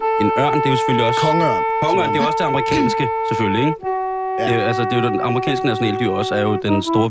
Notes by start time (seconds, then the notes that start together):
0.00 A4
3.78 F#4
6.63 D#4
6.83 E4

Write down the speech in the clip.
en ørn, det er jo selvfølgelig også... Kongeørn. Kongeren, det er også det amerikanske, selvfølgelig, ikke? Ja. Det, er, jo- altså, det er jo den amerikanske nationaldyr også, er jo den store